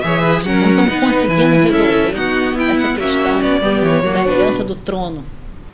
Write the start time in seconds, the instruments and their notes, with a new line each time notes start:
0.00 cello E3, viola G#4, violin C#5 E5
0.21 violin B4
0.42 cello F#3, viola C#4, violin A#4 F#5
0.87 cello B3, viola D#4, violin B4
1.27 cello E3, viola E4, violin G#5
1.70 cello C#4, violin A4 E5
2.12 viola B3, cello D#4, violin F#4 F#5
2.54 cello E4, violin E4 G5
2.77 violin F#5
2.98 cello A#3, viola C#4, violin F#4 E5
3.41 cello B3, violin D5
3.61 cello G3, viola B3, violin G4
3.82 cello E3, violin C#5
4.03 cello F#3, viola A#3, violin F#4
4.25 cello B2, viola D4, violin B4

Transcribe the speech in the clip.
nós não estamos conseguindo resolver essa questão da herança do trono,